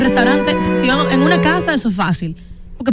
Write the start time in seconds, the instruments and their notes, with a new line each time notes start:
0.00 cello G3, viola D4, violin B4
0.44 cello F#3, viola D#4
0.87 cello F3, viola G#4, violin C#5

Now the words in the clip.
restaurante, si van en una casa eso es fácil porque